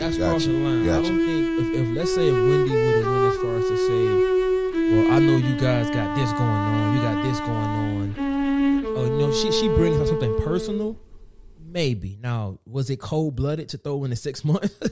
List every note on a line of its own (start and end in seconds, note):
0.00 1.99 E4
1.99 2.67 F#4
2.69 3.02 A4
3.02 3.36 G4
3.36 4.72 F#4
4.73 5.41 E4
5.41 8.14 D4
8.16 8.82 C#4
8.82 10.87 A3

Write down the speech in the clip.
That's Gotcha. crossing the line. Gotcha. I don't think if, if let's say if Wendy would have went as far as to say, "Well, I know you guys got this going on, you got this going on," oh, you know, she she brings up something personal. Maybe now was it cold blooded to throw in the six months?